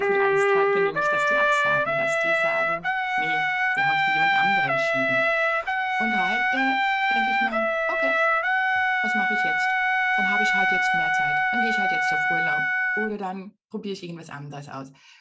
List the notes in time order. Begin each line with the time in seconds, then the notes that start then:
0.00 G4
0.95 D5
1.85 E5
2.83 F#5
3.77 G5
4.68 E5
5.66 F#5
6.56 G5
7.51 E5
8.42 F#5